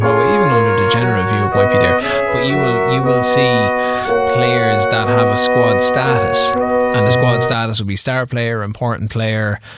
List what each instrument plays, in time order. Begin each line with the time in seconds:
0.00 tuba C#4, trombone F4, horn G#4, trumpet C#5
0.49 tuba A#3, horn A#4
1.00 tuba F#3, trombone F#4
1.51 tuba B3, horn B4, trumpet D#5
2.01 tuba C#4, trombone G#4, horn C#5, trumpet E5
2.26 horn B4
2.49 tuba F#3, trombone F#4, horn A#4
3.00 tuba B3, horn B4, trumpet D#5
4.04 tuba A#3, horn C#5, trumpet F#5
5.03 tuba B3, horn B4, trumpet D#5
6.04 tuba A#3, trumpet C#5, horn C#5
6.53 tuba B3, horn B4
6.59 trumpet D#5
7.06 tuba B2
7.29 horn A#4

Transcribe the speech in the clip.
what way even under the general view it might be there but you will you will see players that have a squad status and the squad status will be star player, important player,